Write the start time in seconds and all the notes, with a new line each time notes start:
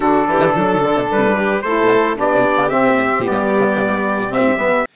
0.00 D3 D4 F#4 A4
0.27 E3 G4
0.54 F#3 A4
0.82 D3
1.11 G3 B4
1.37 G4
1.61 A3 E4 A4 C5
2.15 B3 D4 G4 D5
2.68 C4 E5
3.22 G3 B3 D5
4.29 C4 E5
4.57 B3